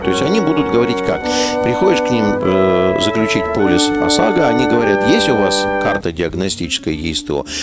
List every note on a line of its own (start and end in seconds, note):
0.00 1.22 F#3
0.00 1.20 C#4
0.00 1.20 A#4
0.00 2.42 F#5
1.20 2.41 B3
1.20 2.40 D4
1.20 3.01 B4
2.40 3.61 C#4
2.40 3.60 E4
2.40 3.58 E5
3.01 4.81 A4
3.58 6.01 D4
3.58 4.78 D4
3.58 4.79 F#5
4.78 5.98 G3
4.78 6.01 B4
4.78 6.01 G5